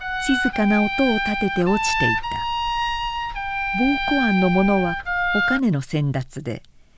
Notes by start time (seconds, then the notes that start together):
0.00 F#5
0.52 G5
1.65 A5
2.22 A#5
3.34 G5
5.05 F5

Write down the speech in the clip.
静かな音を立てて落ちていた。宝庫湾のものはお金の先達で